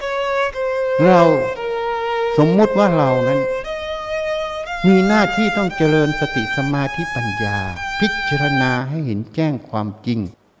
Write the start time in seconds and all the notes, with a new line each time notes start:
0.00 C#5
0.53 C5
1.55 A#4
2.61 C5
3.64 D#5
4.66 F5
5.69 G5
6.73 G#5
7.75 G5